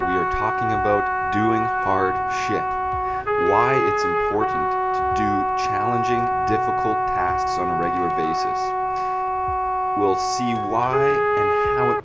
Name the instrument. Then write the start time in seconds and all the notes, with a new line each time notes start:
trombone
0.00 F#4
3.26 G#4
4.38 F#4
10.91 G#4